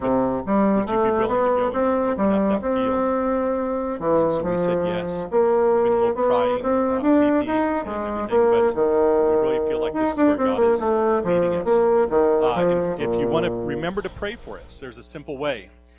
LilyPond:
\new Staff \with { instrumentName = "bassoon" } { \time 4/4 \tempo 4 = 139 c4 g4 a4 b4 | c'4 g4 c'2~ | c'4~ c'16 e4 f4.~ f16~ | f16 ais2 b4 c'8.~ |
c'16 d'4 dis'4 gis4 ais8.~ | ais16 dis2~ dis8. dis'8 d'8 | c'8 ais8 a4 f4 ais4 | dis4 f4 ais,2 | }